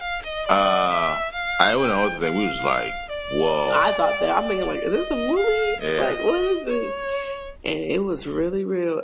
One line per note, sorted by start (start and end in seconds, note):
0.00 0.22 F5
0.23 0.45 D#5
0.45 0.89 D5
0.89 1.32 E5
1.32 1.75 F5
1.76 2.20 G5
2.20 3.08 F5
3.08 4.93 D5
4.93 5.36 D#5
5.36 5.79 F5
5.79 6.67 D#5
6.68 7.56 C#5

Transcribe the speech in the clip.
Uh I wouldn't know other thing. We was like, Whoa. I thought that. I'm thinking like, is this a movie? Yeah. Like, what is this? And it was really real.